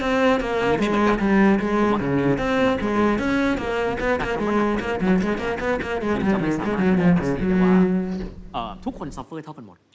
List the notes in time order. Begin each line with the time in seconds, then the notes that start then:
0.00 C4
0.40 A#3
0.78 G#3
1.19 G3
1.59 G#3
2.00 C#3
2.38 C4
2.80 G#3
3.18 C#4
3.57 A#3
3.99 B3
4.21 A#3
4.39 G#3
4.79 A#3
5.00 F#3
5.22 G#3
5.38 A#3
5.59 B3
5.82 A#3
6.01 G#3
6.21 G3
6.39 D#3
6.63 G#3
6.78 F#3
6.97 F3
7.19 C#3
7.40 F#3